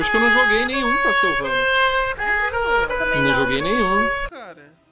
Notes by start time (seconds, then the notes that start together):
0.00 G#4
0.72 C#5
1.43 C5
2.17 G#4
2.52 A#4
2.89 B4
3.59 C#5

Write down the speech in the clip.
Acho que eu não joguei nenhum Castlevania. Sério? Eu também Não não. joguei nenhum. Cara.